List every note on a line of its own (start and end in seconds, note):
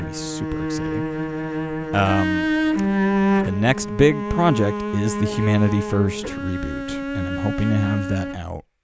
0.00 2.05 D#3
2.05 2.75 D#4
2.75 3.45 G3
3.45 6.24 G#3
6.26 8.35 C#4